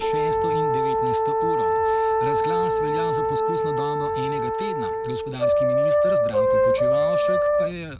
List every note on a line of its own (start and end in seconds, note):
0.00 5.37 A4
5.39 6.33 D5
6.33 6.77 C5
6.77 7.71 D5